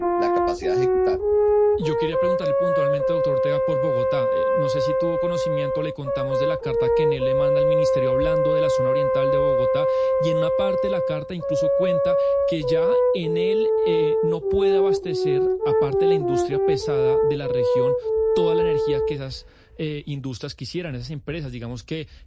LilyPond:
\new Staff \with { instrumentName = "horn" } { \time 4/4 \tempo 4 = 100 f'4 fis'4 gis'4 ais'8 c''8 | cis''4 c''2.~ | c''2 cis''8 c''8 ais'4 | c''1~ |
c''2. cis''4~ | cis''4 b'4 a'2 | g'4 fis'4 a'8 g'8 f'8 g'8 | a'4 b'4 a'2 | }